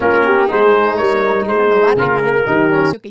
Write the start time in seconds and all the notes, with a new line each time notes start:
0.00 A#3 C#4 F4 A#4
0.25 G4
0.47 G#3 D#4 G#4 C5
0.96 G3 A#4 C#5
1.46 G#3 C5
1.52 G#4
1.95 C#3 F4 A#4
2.22 A#3
2.46 D#3 D#4 G4
2.70 C#4